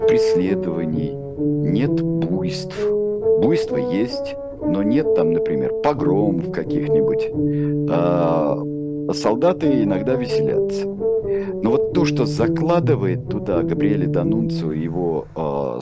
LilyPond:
\new Staff \with { instrumentName = "tuba" } { \time 4/4 \tempo 4 = 131 a4 fis4 cis4 d4 | e4 fis4 gis4 a4 | b4 cis'4 d'4 a4~ | a4 d8 e8 fis8 d8 a4 |
d1~ | d4 d'8 cis'8 b8 a8 g4 | a8 g8 fis8 a8 d4 e4 | b,4 fis8 e8 d4 e4 | }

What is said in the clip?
преследований, нет буйств. Буйство есть, но нет там, например, погромов каких-нибудь. А, солдаты иногда веселятся. Но вот то, что закладывает туда Габриэле Данунцио и его э,